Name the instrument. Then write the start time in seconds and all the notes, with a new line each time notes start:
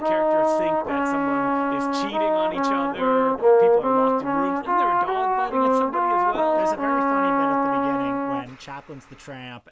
trombone
0.00 D#4
0.88 C#4
2.12 D#4
2.53 C#4
2.96 C4
3.38 A#3
3.81 C4
4.23 C#4
4.66 F4
5.07 F#4
5.50 C4
5.92 F4
6.36 D#4
6.77 C#4